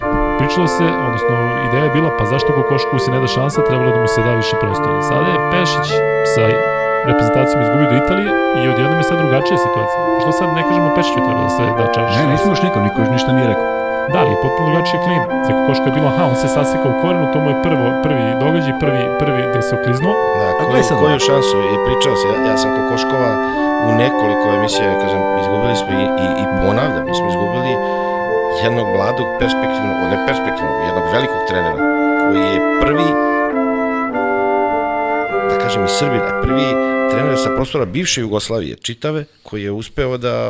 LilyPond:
<<
  \new Staff \with { instrumentName = "trumpet" } { \time 4/4 \tempo 4 = 51 d''2. cis''4 | d''4 e''4 f''4 g''4 | a''2 g''2 | a''4 g''2.~ |
g''4 a''4 ais''4 a''4~ | a''4 g''2 a''4~ | a''4 g''4 a''4 f''8 e''8 | d''8 e''8 f''2 e''4 | }
  \new Staff \with { instrumentName = "horn" } { \time 4/4 a'4 ais'2 a'4~ | a'4 cis''4 d''4 c''4~ | c''4 d''2 c''4~ | c''1 |
d''4 c''4 b'4 e''4 | d''8 c''8 b'4 c''2~ | c''4. ais'8 a'2~ | a'4 g'8 a'8 b'4 c''4 | }
  \new Staff \with { instrumentName = "trombone" } { \time 4/4 f'2. e'4 | f'4 a'2 g'4 | f'2. e'4 | f'4 e'2. |
g'4 fis'4 g'2 | fis'4 d'4 e'4 f'4~ | f'4 e'2 d'8 e'8 | f'8 e'8 d'4 g'2 | }
  \new Staff \with { instrumentName = "tuba" } { \time 4/4 d'8 c'8 ais4 a8 g8 a4 | d4 a4 d'4 e'4 | f'8 e'8 d'8 c'8 ais8 g8 c'8 ais8 | a8 f8 c'2. |
b4 a4 g4 c'4 | d'4 g4 c'4 f8 g8 | a8 ais8 c'4 cis'4 d'4~ | d'8 c'8 b8 a8 g4 c'4 | }
>>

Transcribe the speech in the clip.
pričalo se, odnosno ideja je bila, pa zašto Kokoškovu se ne da šansa, trebalo da mu se da više prostora. Sada je Pešić sa reprezentacijom izgubio do Italije i odjednom je sad drugačija situacija. Pa što sad ne kažemo Pešiću treba da se da čas? Ne, nismo još nikom, niko još ništa nije rekao. Da li je potpuno drugačija klima. Za Kokoška je bilo, aha, on se saseka u korenu, to mu je prvo, prvi događaj, prvi, prvi gde se okliznuo. Da, koju, sad koju šansu je pričao se. Ja, ja sam Kokoškova u nekoliko emisija, kažem, izgubili smo i, i, i ponavljam, mi smo izgubili jednog mladog perspektivnog, ne perspektivnog, jednog velikog trenera, koji je prvi da kažem i Srbin, prvi trener sa prostora bivše Jugoslavije, čitave, koji je uspeo da